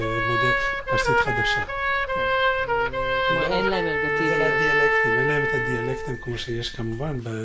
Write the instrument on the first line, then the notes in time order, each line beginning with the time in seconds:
oboe
0.00 C#5
0.86 C5
1.04 A#4
1.24 G#4
1.68 C#5
2.07 C5
2.67 A#4
2.92 C5
3.50 A#4
3.71 A4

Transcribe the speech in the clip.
מודל, פרסית חדשה. כן. אה, כלומר, לא- אין להם זה ארגטיביות. לא דיאלקטים, אין להם את הדיאלקטים כמו שיש כמובן